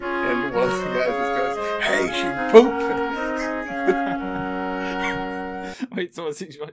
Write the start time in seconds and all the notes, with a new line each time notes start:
0.00 C#4 F4 G#4 C#5
0.52 F#3 F#4 A#4
0.78 C5 D#5
1.02 C#3 G#4 C#5 F5
1.55 G#3 C5 D#5
1.83 F#4 A#4
2.06 C#4 F4 G#4 F5
2.34 C4 D#4
2.59 A#3 C#4 A#4 F#5
3.12 C4 D#4 D#5
3.40 G#4
3.65 C#4 F5
4.17 F#3 A#4 F#5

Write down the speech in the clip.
And one of the guys just goes, "Hey, she pooped." Wait, so was he